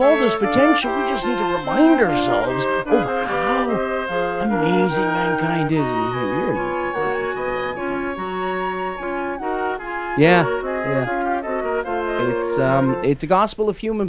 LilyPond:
<<
  \new Staff \with { instrumentName = "flute" } { \time 4/4 \tempo 4 = 147 e''4 f''4 g''4 a''4 | g''4 f''4 c''4 f''4~ | f''4 dis''4 f''2 | g''2 ais''4 gis''4~ |
gis''4 fis''8 gis''2~ gis''8 | ais''2 gis''4 fis''4 | gis''4 cis''4 dis''4 f''4 | dis''4 f''8 dis''8 cis''4 c''4 | }
  \new Staff \with { instrumentName = "oboe" } { \time 4/4 cis''4 d''4 c''2~ | c''4. ais'8 c''4 b'8 c''8 | d''4 c''2 ais'4~ | ais'2 dis''2 |
cis''2 dis''4 cis''4~ | cis''2. ais'4 | gis'4 ais'4 gis'4. g'8 | a'8 ais'8 c''4. ais'4 a'8 | }
  \new Staff \with { instrumentName = "clarinet" } { \time 4/4 a'2 g'4 f'4 | dis'4 f'4 g'4 gis'4 | g'2 gis'4 d'4 | dis'2 fis'2 |
f'4 fis'2 f'4 | fis'2 f'4 fis'4 | f'4 fis'4. gis'16 fis'16 f'4 | fis'4 f'2. | }
  \new Staff \with { instrumentName = "bassoon" } { \time 4/4 a4 d'4 e'4 f'4 | c'4 d'4 dis'4 d'8 c'8 | b4 c'4 f4 ais4 | dis2 dis'4 b4~ |
b4 ais4 b4 cis'4 | fis2 cis'4 dis'4 | f'4 ais4 c'4 cis'4 | c'8 ais8 a4 ais4 f4 | }
>>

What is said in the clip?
all this potential. We just need to remind ourselves of how amazing mankind is. And you hear, you different versions of it all the time. Yeah, yeah. It's um it's a gospel of human